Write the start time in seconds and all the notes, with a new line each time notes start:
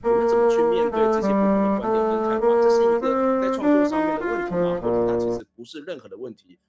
0.03 A#3
0.91 A3
1.21 G3
1.81 A3
2.40 A#3
3.00 C4
3.60 D4
3.90 D#4
4.20 F4
4.49 F3
4.80 A#2